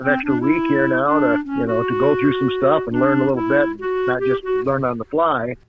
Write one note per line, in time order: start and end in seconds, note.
0.00 0.21 C4
0.23 0.40 D4
0.40 1.03 E4
1.03 1.44 D4
1.44 1.65 C#4
1.65 2.89 F#4
2.89 3.31 D4
3.33 3.75 E4
3.79 4.17 F#4
4.17 4.38 G4
4.42 4.63 F#4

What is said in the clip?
an extra week here now to you know to go through some stuff and learn a little bit, and not just learn on the fly.